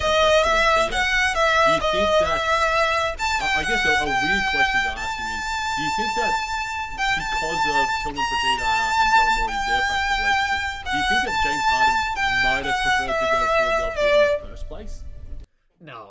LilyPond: \new Staff \with { instrumentName = "violin" } { \time 4/4 \tempo 4 = 133 dis''4 e''4 fis''4 e''4 | dis''4 e''2 a''8 g''8 | fis''4 g''2 a''4~ | a''2.~ a''8 g''8 |
a''2 ais''4 a''4~ | a''4 g''2. | fis''4 a''2 g''4 | fis''4 e''2 d''4 | }